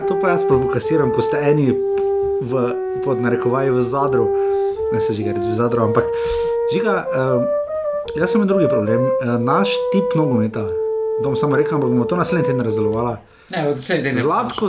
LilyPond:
\new Staff \with { instrumentName = "horn" } { \time 4/4 \tempo 4 = 147 g'2 a'2 | g'2 fis'2~ | fis'4.~ fis'16 g'2 a'16~ | a'8. f'4 ais'2~ ais'16~ |
ais'4~ ais'16 c''8 d''4 dis''8 d''8 ais'16~ | ais'8. d''4 c''4 b'4~ b'16~ | b'4.~ b'16 a'2~ a'16~ | a'2 b'4 a'4 | }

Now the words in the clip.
to pa jaz provokasiram, ko ste eni v, pod narekovaji v zadru, ne se žiga reči v zadru, ampak žiga, um, jaz sem imel drugi problem. Uh, naš tip nogometa, to bom samo rekel, ampak bomo to naslednji teden razdelovali. Zlatko